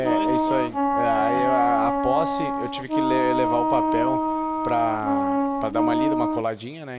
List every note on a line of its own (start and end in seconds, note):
0.00 0.69 D#4
0.69 2.83 C#4
2.85 4.99 D#4
4.99 5.70 C#4
5.70 6.41 D#4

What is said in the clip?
É, é isso pô. aí. É, aí a, a posse, eu tive que le- levar o papel pra, pra dar uma lida, uma coladinha, né?